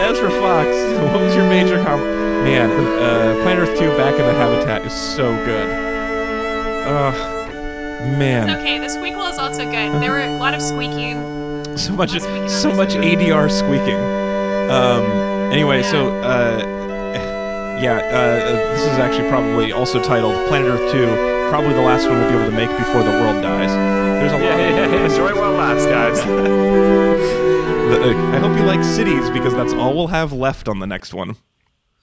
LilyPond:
<<
  \new Staff \with { instrumentName = "violin" } { \time 4/4 \tempo 4 = 64 d''2. cis''4 | d''4 e''2. | fis''1~ | fis''4 d''2.~ |
d''2 e''2~ | e''4 fis''4 d''4 e''4 | fis''4 e''2 d''4 | b'4. a'8 g'4 fis'4 | }
  \new Staff \with { instrumentName = "violin" } { \time 4/4 b'4 a'4 b'4. a'8~ | a'8 gis'8 a'2.~ | a'1~ | a'4 b'2.~ |
b'2. a'4~ | a'4 cis''4. b'8 a'8 g'8 | fis'4 b'4 a'8 g'8 fis'4 | g'4 fis'4. e'4 dis'8 | }
  \new Staff \with { instrumentName = "viola" } { \time 4/4 fis'2 e'2 | d'4 cis'2. | d'1~ | d'1~ |
d'1 | cis'4 fis'2 e'4 | d'2 cis'4 d'4~ | d'8 e'8 fis'8 b2~ b8 | }
  \new Staff \with { instrumentName = "cello" } { \time 4/4 b4 fis4 gis4 a4 | b4 a2. | d'2 d2~ | d4 g2.~ |
g2. a4~ | a4 ais4 b4 cis'4 | d'4 g4 a4 d4 | g4 dis4 e4 b,4 | }
>>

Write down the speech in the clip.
Ezra Fox, what was your major com? Man, uh, Planet Earth 2 Back in the Habitat is so good. Ugh, man, It's okay. The squeakquel is also good. There were a lot of squeaking. so much, squeaking so much. ADR squeaking. Um, anyway, so uh, yeah, uh, this is actually probably also titled Planet Earth 2. Probably the last one we'll be able to make before the world dies. There's a Yeah, lot of uh, yeah, yeah. Enjoy while it lasts, guys. The, uh, I hope you like cities because that's all we'll have left on the next one.